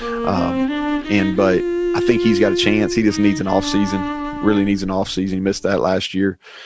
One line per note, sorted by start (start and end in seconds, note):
0.00 0.34 A#3
0.34 0.68 C4
0.68 1.03 D4
1.04 1.35 D#4
1.35 3.08 F4
3.08 3.43 D#4
3.46 4.84 D4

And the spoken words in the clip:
Um, and but I think he's got a chance. He just needs an off season. Really needs an off season. He missed that last year.